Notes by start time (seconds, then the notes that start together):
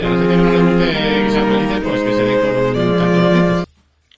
0.00 F3 C4 F4 G#4
0.89 G3 A#3 D#4 A#4
1.81 G#3 C5
2.74 F3 F4 D5